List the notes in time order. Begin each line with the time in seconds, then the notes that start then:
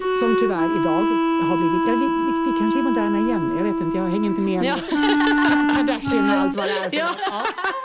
0.00 F#4
0.53 E4
4.90 D4
6.00 C#4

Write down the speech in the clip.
som tyvärr idag har blivit, ja, vi, vi, vi kanske är moderna igen nu, jag vet inte, jag hänger inte med Ja. Kardashian och allt vad det är Ja.